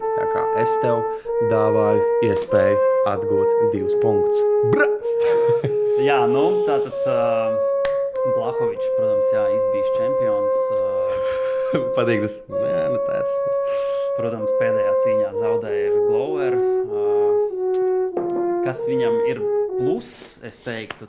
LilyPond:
\new Staff \with { instrumentName = "horn" } { \time 4/4 \tempo 4 = 96 a'2 ais'2 | c''4 ais'4 gis'2 | ais'4 gis'2 cis''4~ | cis''4 c''8 ais'8 c''2~ |
c''1 | cis''2. c''4~ | c''8 ais'8 gis'4 fis'4 gis'4 | fis'4 f'4 ais'4 gis'8 fis'8 | }